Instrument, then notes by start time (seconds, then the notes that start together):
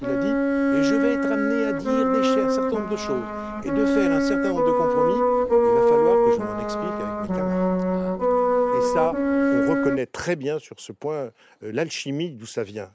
bassoon
0.00 C#4
1.83 C4
2.72 G#3
3.64 C#4
4.55 B3
5.48 A#3
6.37 G#3
7.27 F#3
8.18 B3
9.11 C#4